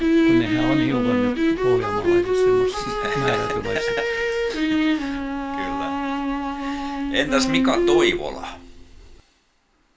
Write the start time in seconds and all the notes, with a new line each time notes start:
0.00 E4
0.44 D#4
0.90 B3
1.36 E4
1.57 F#4
1.82 G#4
2.04 F4
2.24 F#4
2.73 G#4
3.64 A#4
4.54 D#4
4.98 C#4
7.27 C4
7.74 F4